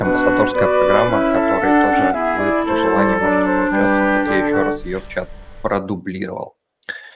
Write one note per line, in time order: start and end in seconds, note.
0.00 0.51 B2
0.00 0.53 D4
0.00 0.54 F#4
0.00 0.55 B4
0.51 1.04 B3
0.51 1.07 F#4
0.51 1.34 B4
0.51 1.08 D5
1.07 1.60 C#4
1.07 1.58 E4
1.07 1.61 E5
1.34 2.13 A4
1.58 1.84 D4
1.58 2.13 D4
1.58 2.12 F#5
1.88 2.13 C#4
2.12 2.40 B3
2.12 2.66 E4
2.12 2.65 G#4
2.12 2.37 E5
2.37 3.19 E4
2.37 2.64 D5
2.65 2.93 A3
2.65 3.70 A4
2.65 3.20 C5
2.93 3.18 G3
3.18 3.70 F#3
3.18 4.79 D4
3.18 3.46 D5
3.46 3.72 C5
3.70 4.23 G3
3.70 4.50 G4
3.70 4.25 B4
4.25 4.78 D3
4.25 4.78 A4
4.51 4.77 F#4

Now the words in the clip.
амбассадорская программа, в которой тоже вы при желании можете поучаствовать. Вот я еще раз ее в чат продублировал.